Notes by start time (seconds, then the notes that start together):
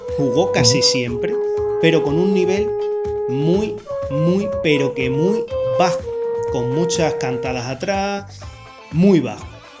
0.00 B4
1.07 G#4
3.85 C#5
4.10 C5
4.39 C#5
4.68 B4
4.93 A#4
5.48 C5
6.03 A#4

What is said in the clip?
jugó casi siempre, pero con un nivel muy, muy, pero que muy bajo, con muchas cantadas atrás, muy bajo.